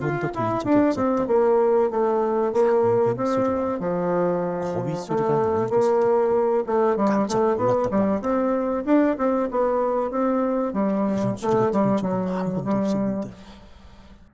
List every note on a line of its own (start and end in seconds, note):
0.00 0.32 F4
0.34 0.64 E4
0.64 0.95 D4
0.95 1.27 C4
1.27 1.90 A#3
1.90 2.52 A3
2.52 3.16 A#3
3.16 3.79 C4
3.79 5.06 F3
5.07 5.69 A3
5.69 6.64 A#3
6.66 6.96 A3
6.96 7.27 G3
7.27 7.56 A3
7.56 7.88 B3
7.90 8.21 G3
8.21 8.84 C4
8.85 9.17 D4
9.17 9.49 C4
9.51 10.10 B3
10.10 10.73 C4
10.73 11.36 G3
11.41 11.72 A3
11.72 12.01 G3
12.01 12.64 F#3
12.64 13.27 G3